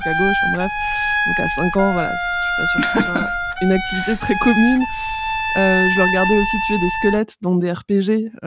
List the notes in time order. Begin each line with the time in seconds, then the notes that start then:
0.00 G5
0.58 G#5
1.77 F5
3.55 F#5
4.20 G#5
4.79 A5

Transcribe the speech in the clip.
qu'à gauche. bref, donc à 5 ans, voilà, je suis pas sûre que ce soit une activité très commune. je vais regarder aussi tuer des squelettes dans des RPG,